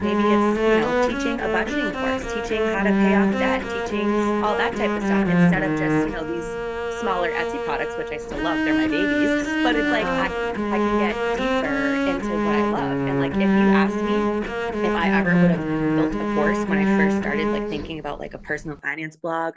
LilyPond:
\new Staff \with { instrumentName = "cello" } { \time 4/4 \tempo 4 = 108 gis4 a8 b8 cis'8 a8 d'8 c'8 | ais8 a8 g4 c'8 ais8 gis4 | ais8 gis8 g8 f8 dis4 ais4~ | ais2. dis'4 |
d'4 dis'8 d'8 c'8 ais8 gis4 | ais8 c'8 cis'4 gis4 cis4 | g4 gis4 ais8 gis8 g8 f8 | dis4 gis4 g4 gis4 | }